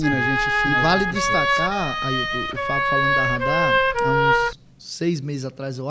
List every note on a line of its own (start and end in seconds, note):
0.03 1.14 G#4
1.14 1.70 C#5
1.70 2.55 D#5
2.55 3.39 C#5
3.39 3.94 C5
3.94 4.51 A#4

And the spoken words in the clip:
Fina, gente fina. E vale destacar, Ailton, o Fábio falando da Radar, há uns seis meses atrás, eu